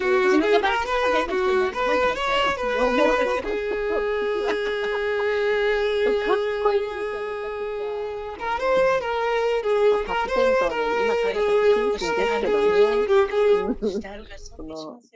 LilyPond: \new Staff \with { instrumentName = "violin" } { \time 4/4 \tempo 4 = 140 fis'4 gis'8 ais'8 b'4 fis'4 | b'4 cis''4 b'2 | gis'1~ | gis'1~ |
gis'2.~ gis'8 ais'8 | c''4 ais'4. gis'4 ais'8 | c''4 ais'4. gis'4. | ais'4 gis'4. g'8 gis'4 | }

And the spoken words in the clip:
自分がまるでその変な人になると思えなかったよ。思わなかった、その時は。かっこいいんですよ、めちゃくちゃ。あの、うんまあ、タップテントで、今考えたら不謹慎ですけどね。その